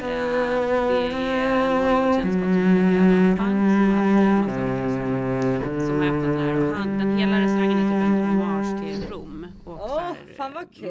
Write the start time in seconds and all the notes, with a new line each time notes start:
0.00 B3
1.11 C4
2.23 F#3
3.37 G3
4.47 C3
5.64 D3
6.75 G3